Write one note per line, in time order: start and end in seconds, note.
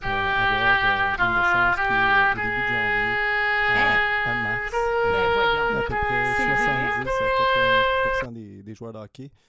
0.02 1.18 G4
1.18 1.76 F4
1.76 2.35 G4
2.36 4.71 G#4
4.72 5.89 A#4
5.90 7.05 G#4
7.05 8.23 C5